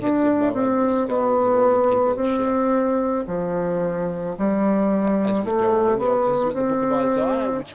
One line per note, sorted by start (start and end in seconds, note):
0.00 0.53 D4
0.53 1.08 C4
1.08 2.15 B3
2.15 3.24 C4
3.26 4.35 F3
4.38 5.44 G3
5.44 5.98 A3
5.98 6.52 B3
6.53 7.62 C4